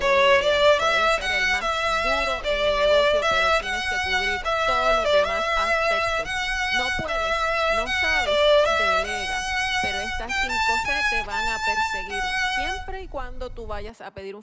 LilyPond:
\new Staff \with { instrumentName = "violin" } { \time 4/4 \tempo 4 = 149 cis''4 d''4 e''4 fis''4 | e''2 d''2 | e''4 fis''2 e''4~ | e''8 d''8 e''2~ e''8 fis''8~ |
fis''4. e''2 fis''8~ | fis''8 d''4 e''4 fis''4.~ | fis''4. g''8 a''4 gis''4 | a''2 fis''2 | }